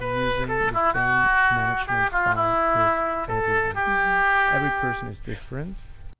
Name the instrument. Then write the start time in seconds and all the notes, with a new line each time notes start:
oboe
0.00 B4
0.48 A4
0.74 E4
0.93 F#4
1.86 G4
2.12 F4
2.35 E4
3.28 A4
3.74 G4